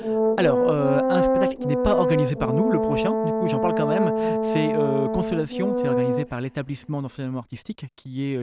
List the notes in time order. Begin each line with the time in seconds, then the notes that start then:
0.00 A3
0.36 B3
0.75 C4
1.58 B3
2.33 A3
5.49 B3